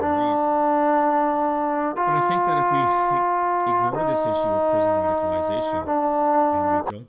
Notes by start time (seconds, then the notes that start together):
0.00 D4
1.96 F4
3.94 D#4
5.85 D4